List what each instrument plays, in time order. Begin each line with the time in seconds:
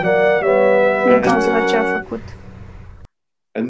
0.00 tuba F#3, trombone A#3, horn D5, trumpet F#5
0.40 tuba G3, trombone B3, horn C#5, trumpet E5
0.83 horn B4
1.22 tuba F#3, trombone C#4, horn A#4, trumpet F#5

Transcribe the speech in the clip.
din And- cauza la ce a făcut. And